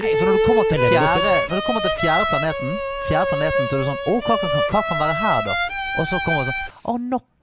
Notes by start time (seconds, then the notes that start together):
0.01 A4
0.75 B4
0.99 C#5
1.49 D#5
1.97 E5
2.48 C#5
4.21 D5
4.72 E5
5.46 F5
5.69 G5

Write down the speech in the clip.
Nei, for når du kommer til fjerde Når du kommer til fjerde planeten Fjerde planeten, så er du sånn Å, hva, hva, hva kan være her da? Og så kommer det sånn Å, nok